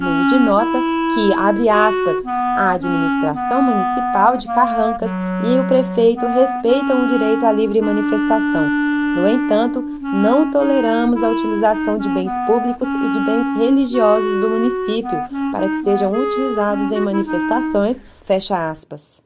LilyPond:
\new Staff \with { instrumentName = "clarinet" } { \time 4/4 \tempo 4 = 108 cis'4 e'2 fis'4 | b4 cis'4 b2 | ais4 fis2 b4 | cis'2 d'2~ |
d'2 cis'4 dis'4 | e'4 dis'8 cis'8 b4 cis'4~ | cis'4 fis'2 b8 cis'8 | dis'8 b8 gis'4 cis'8 fis'16 e'16 dis'4 | }